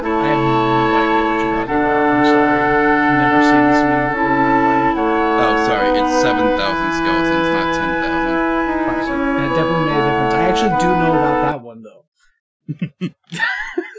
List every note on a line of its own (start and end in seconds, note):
0.00 1.64 A3
0.00 1.66 E4
0.00 1.66 C#5
0.00 1.66 A5
1.66 3.28 D3
1.66 4.13 D4
1.66 4.95 A4
1.66 4.13 F#5
3.28 4.10 D4
4.11 4.93 C#4
4.11 5.77 E4
4.11 4.94 A5
4.94 5.77 A3
4.94 5.75 C#5
4.94 6.58 F#5
5.75 6.58 B3
5.75 6.59 D#4
5.75 9.04 B4
6.58 8.22 E3
6.58 10.71 E4
6.58 9.90 G#5
8.22 8.63 E4
8.66 9.07 D#4
9.05 9.46 C#4
9.05 10.70 C#5
9.46 9.87 B3
9.87 10.70 A3
9.87 11.52 F#5
10.70 11.52 B3
10.70 11.52 D#4
10.70 11.11 B4
11.11 11.52 A4